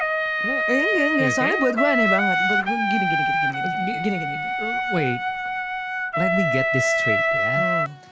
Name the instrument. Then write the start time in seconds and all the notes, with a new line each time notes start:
trumpet
0.00 D#5
1.76 E5
2.19 F#5
2.66 G5
3.53 F#5
6.12 E5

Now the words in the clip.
Lo Eh enggak enggak You soalnya okay? buat gue aneh banget. Buat gue gini gini gini gini gini gini Gi- gini gini. gini. wait. Let me get this straight ya. Hmm.